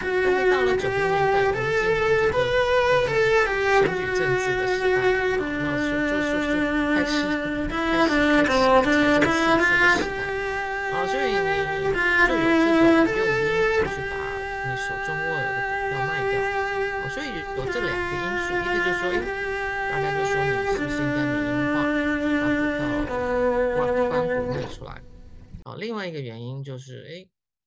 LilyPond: \new Staff \with { instrumentName = "cello" } { \time 4/4 \tempo 4 = 78 fis'4 g'4 a'4 b'4 | a'8 g'8 fis'2 d'4~ | d'2 e'8 d'8 c'8 d'8 | e'8 f'8 g'2~ g'8 f'8 |
e'4 a'4 g'2~ | g'2. f'4~ | f'4 g'2 d'4~ | d'2 b2 | }